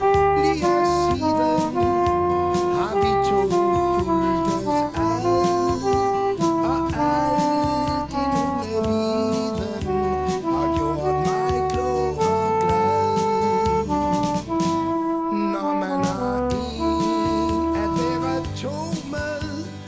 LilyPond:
\new Staff \with { instrumentName = "saxophone" } { \time 4/4 \tempo 4 = 104 g'4 f'4 dis'4 f'4~ | f'4 g'4 f'4 e'4 | d'8 e'8 f'4 g'4 e'4 | d'2 cis'4 a4~ |
a4 fis'4 e'4 fis'4~ | fis'4 a'2. | d'4 e'2 d'8 cis'8 | b4 e'2. | }